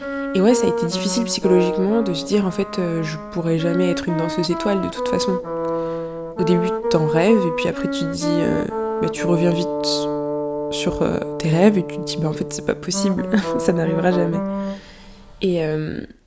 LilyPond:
\new Staff \with { instrumentName = "bassoon" } { \time 4/4 \tempo 4 = 130 cis'4 ais4 fis4 dis4 | cis4 gis2~ gis8. cis'16~ | cis'8. dis'4 e'4 b4 e16~ | e4.~ e16 a4 ais4 b16~ |
b8. cis'4 d'4 a4 d16~ | d1~ | d1 | g8 fis8 e4 fis8 d8 g4 | }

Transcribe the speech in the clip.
et ouais, ça a été difficile psychologiquement de se dire en fait, je pourrais jamais être une danseuse étoile de toute façon. Au début, t'en rêves, et puis après, tu te dis, bah, tu reviens vite sur euh, tes rêves et tu te dis bah en fait c'est pas possible, ça n'arrivera jamais. Et, euh,